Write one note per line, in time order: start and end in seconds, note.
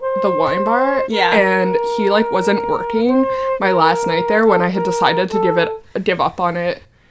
0.00 1.10 C5
1.10 3.04 A#4
3.07 3.60 C5
3.60 4.42 A#4
4.42 4.69 A4
4.72 5.27 A#4
5.27 5.82 A4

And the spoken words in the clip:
the wine bar. Yeah. And he like wasn't working my last night there when I had decided to give it give up on it